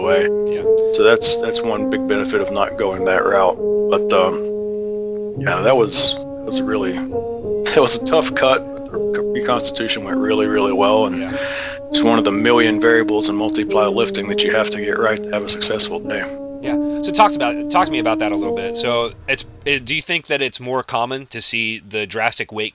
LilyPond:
\new Staff \with { instrumentName = "tuba" } { \time 4/4 \tempo 4 = 101 gis4 a4 ais4 c'4 | cis'4 ais4 gis2~ | gis4 cis4 cis'4 c'4 | ais8 gis8 ais8 c'8 cis'4 gis4 |
cis'4 c'2 cis'4 | d'4 dis'2 g4 | gis2. cis'4 | d'2 dis'4 ais4 | }